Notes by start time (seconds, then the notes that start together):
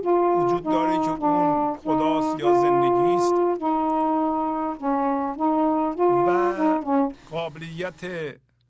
0.00 F4
0.61 D#4
1.17 D4
1.82 D#4
2.39 F4
3.57 D#4
4.77 C#4
5.35 D#4
5.94 F4
6.54 D#4
6.82 C#4